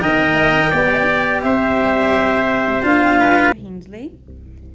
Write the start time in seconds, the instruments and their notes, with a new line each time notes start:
0.00 tuba D#3, cello A#4, trumpet D#5, clarinet G5
0.70 tuba B3, cello G4, trumpet D5
1.42 tuba C4, trumpet C5, clarinet E5
2.82 tuba D4, cello F4, clarinet F5
3.20 trumpet B4